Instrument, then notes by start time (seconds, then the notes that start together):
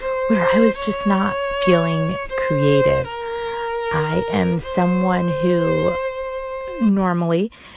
violin
0.00 C5
0.74 C#5
2.29 C5
3.04 A#4
4.63 C5